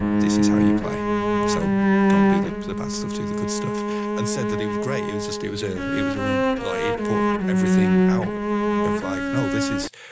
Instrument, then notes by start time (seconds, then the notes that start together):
cello
0.00 G#2
0.82 G#3
1.60 G3
2.47 G#3
5.77 C#4
6.16 C4
6.57 A#3
6.98 G#3
7.39 F#3
8.23 G#3
9.01 C#4